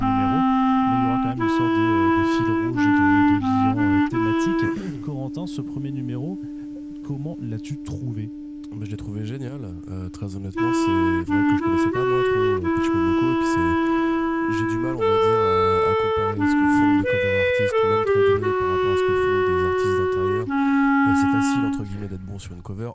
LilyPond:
\new Staff \with { instrumentName = "clarinet" } { \time 4/4 \tempo 4 = 88 c'2 e'2 | d'4 c'8 d'8 e'4 d'4~ | d'1~ | d'2.~ d'8 e'8~ |
e'8 d'8 e'8 fis'4 e'4.~ | e'2 a'2 | d'4 b'4 a'8 g'8 fis'4~ | fis'2 cis'2 | }